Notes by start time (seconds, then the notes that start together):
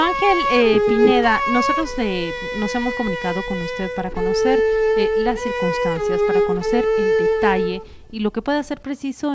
0.00 C#5
0.61 G#4
1.23 C#5
1.83 B4
4.16 A4
5.36 B4
5.96 G#4
6.60 A4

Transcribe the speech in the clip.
Ángel eh, Pineda, nosotros eh, nos hemos comunicado con usted para conocer eh, las circunstancias, para conocer el detalle y lo que puede ser preciso